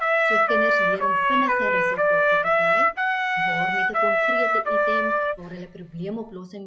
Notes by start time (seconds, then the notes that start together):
0.00 E5
0.48 D5
1.00 C#5
1.47 B4
1.96 D5
2.43 E5
2.96 F#5
3.93 E5
4.65 D5